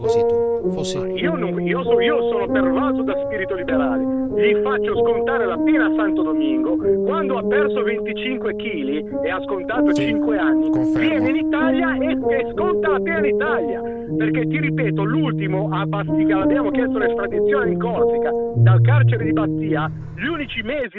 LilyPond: \new Staff \with { instrumentName = "tuba" } { \time 4/4 \tempo 4 = 97 ais4 fis4 f4 ais4 | c'4 cis'4 c'4 gis4 | ais4 dis'2 g4 | gis2~ gis8. cis'4 d'16~ |
d'8. dis'2 c'4 ais16~ | ais16 gis8 g8 gis8 ais4 dis4~ dis16~ | dis2 dis'8 d'8 c'8 ais8 | gis8 f8 ais4 ais,4 dis4 | }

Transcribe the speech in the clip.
così tu? Fossi... Io, non- io so- io sono pervaso da spirito liberale, gli faccio scontare la pena a Santo Domingo, quando ha perso 25 kg e ha scontato Sì, 5 anni, confermo. viene in Italia e, e sconta la pena in Italia. Perché ti ripeto, l'ultimo a Bastica, l'abbiamo chiesto l'estradizione in Corsica dal carcere di Bastia, gli unici mesi